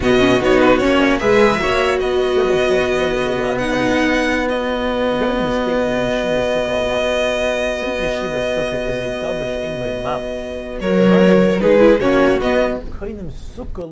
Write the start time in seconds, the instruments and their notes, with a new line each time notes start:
0.00 cello B2, viola B3, violin F#4 D#5
0.19 viola C#4
0.40 cello B3, viola D#4, violin C#5
0.59 violin B4
0.77 viola C#4, violin C#5
0.85 cello A#3
1.19 cello G#3, viola G#4, violin B4 E5
1.59 cello A#3, viola F#4, violin C#5
1.99 cello B3, violin B4 D#5
3.58 viola D#4, violin F#5
4.48 viola F#4, violin D#5
10.81 cello F#3, violin A#4 C#5
11.60 cello G#3, viola D#4, violin G#4 B4
11.78 viola E4
11.99 cello A#3, viola C#4, violin F#4 C#5
12.39 cello B3, viola B3, violin D#5